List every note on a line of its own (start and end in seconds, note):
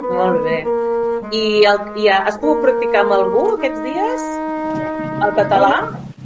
0.00 0.59 B3
0.63 1.21 A#3
1.21 2.39 G#3
2.41 3.56 A#3
3.56 5.91 D#4